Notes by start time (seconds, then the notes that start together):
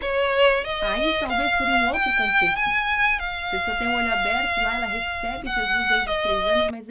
0.01 C#5
0.64 D#5
1.29 F5
1.93 G5
2.56 G#5
3.19 F5
5.46 F#5
6.06 D#5